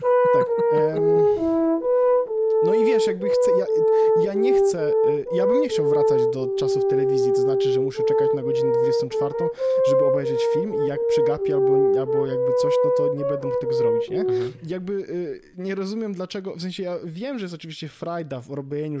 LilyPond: \new Staff \with { instrumentName = "horn" } { \time 4/4 \tempo 4 = 132 b'4 ais'4 gis'4 e'4 | b'4 a'2 b'4 | a'4. g'4 a'4 b'8~ | b'8 a'4. g'2~ |
g'4. a'4 ais'4. | a'8 ais'8 c''4. ais'4 a'8 | ais'4 g'4. a'8 b'4~ | b'4 cis''8 b'8 ais'4 fis'4 | }